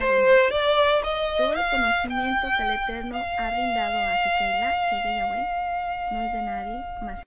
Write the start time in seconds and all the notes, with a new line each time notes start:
0.00 C5
0.50 D5
1.03 D#5
1.55 F5
2.09 G5
3.12 F5